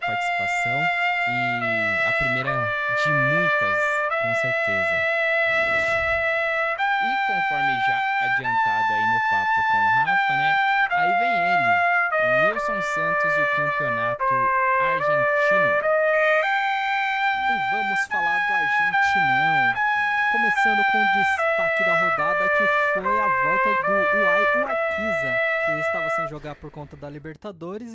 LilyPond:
\new Staff \with { instrumentName = "trumpet" } { \time 4/4 \tempo 4 = 73 f''2 e''4 d''4~ | d''4 e''2.~ | e''16 g''2 a''4.~ a''16~ | a''16 g''4 f''4. dis''8 d''8.~ |
d''4~ d''16 c''4 d''4 dis''8. | g''2 gis''4 g''4 | gis''4 g''4 e''4 d''4 | c''4 d''4 e''2 | }